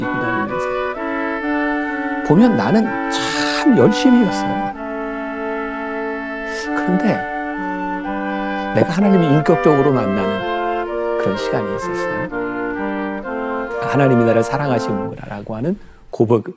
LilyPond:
<<
  \new Staff \with { instrumentName = "flute" } { \time 4/4 \tempo 4 = 127 b'8 cis''8 d''4 e''4 fis''4~ | fis''4 g''2 fis''4~ | fis''4 g''4 e''2~ | e''2 fis''2 |
a''4 g''2 f''4~ | f''4 e''4 f''4 d''4 | c''2 ais'2 | c''4 d''2 c''4 | }
  \new Staff \with { instrumentName = "oboe" } { \time 4/4 fis'4 b'4 a'2~ | a'4 b'4 a'2 | b'2 a'2~ | a'1~ |
a'4 b'2 c''4 | d''4 c''2 ais'4~ | ais'4 a'4 f'4 g'4 | f'1 | }
  \new Staff \with { instrumentName = "clarinet" } { \time 4/4 d'8 e'8 fis'4 e'4 d'4~ | d'2 e'4 d'4~ | d'2 cis'2~ | cis'2 d'2~ |
d'2. a'4 | g'2 f'2 | g'4 f'8 dis'8 d'2 | c'4 ais2 c'4 | }
  \new Staff \with { instrumentName = "bassoon" } { \time 4/4 b,4 b4 cis'4 d'4 | cis'4 b4 cis'4 d'4 | b4 g4 a2~ | a2 d'2 |
fis4 g2 a4 | b4 c'8 ais8 a4 ais4 | dis4 f4 ais,4 g4 | a4 ais2 a4 | }
>>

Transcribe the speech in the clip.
입고 다니면서 보면 나는 참 열심히였어요. 그런데 내가 하나님을 인격적으로 만나는 그런 시간이 있었어요. 하나님이 나를 사랑하시는구나라고 하는 고백,